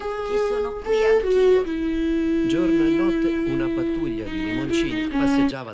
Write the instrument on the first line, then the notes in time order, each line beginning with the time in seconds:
viola
0.00 G#4
0.85 A4
1.23 F#4
1.65 E4
4.25 D#4
4.69 E4
4.89 D#4
5.12 C#4